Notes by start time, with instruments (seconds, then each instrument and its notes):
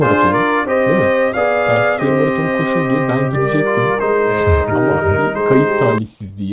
0.00 tuba D4, trombone F4, horn G#4, trumpet C5
0.31 horn A#4, trumpet D5
0.65 tuba C4, trombone G4, horn C5, trumpet D#5
1.33 tuba B3, trombone G#4, horn D5, trumpet F5
1.98 tuba C4, trombone G4, horn C5, trumpet D#5
3.32 tuba G3, horn A#4, trumpet D5
3.65 trombone F4
3.99 tuba G#3, trombone D#4, trumpet C5
4.36 horn G#4
4.68 tuba D#3, horn G4, trumpet A#4
4.99 tuba G3, horn A#4
5.34 tuba G#3, horn G#4, trumpet C5
5.65 horn G4